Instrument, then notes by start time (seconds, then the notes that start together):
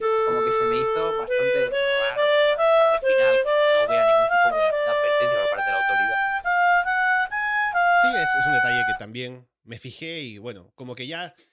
clarinet
0.01 A4
1.28 B4
1.71 C#5
2.15 D5
2.57 E5
3.02 C5
3.45 D5
3.87 E5
4.29 F5
4.50 D#5
4.71 D5
5.56 G5
6.44 F5
6.84 F#5
7.30 G#5
7.73 F5
8.12 F#5